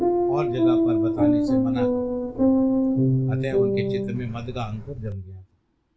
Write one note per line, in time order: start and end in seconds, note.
0.00 0.57 F4
0.57 1.16 E4
1.17 1.47 D4
1.47 1.75 C4
1.75 2.34 B3
2.38 2.95 C4
2.95 3.51 C3
3.51 4.10 G3